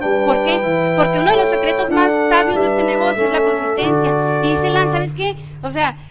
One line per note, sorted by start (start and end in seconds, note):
0.00 0.62 G3
0.00 0.62 D4
0.00 1.27 B4
0.00 1.90 G5
0.62 1.26 E3
0.62 1.88 E4
1.27 1.87 A3
1.27 1.91 C#5
1.87 2.51 D4
1.87 3.16 D4
1.87 2.54 A4
1.87 2.53 F#5
2.53 3.15 G3
2.53 3.17 B4
2.53 3.81 E5
3.15 3.78 A3
3.15 3.77 C#4
3.15 5.08 A4
3.77 5.08 D3
3.77 5.03 F#4
3.77 5.09 D5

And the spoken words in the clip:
¿Por qué? Porque uno de los secretos más sabios de este negocio es la consistencia. Y dice Lan, ¿sabes qué? O sea,